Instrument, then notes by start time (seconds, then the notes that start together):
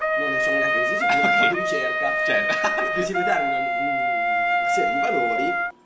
trumpet
0.00 D#5
1.00 F5
1.53 D#5
3.14 F5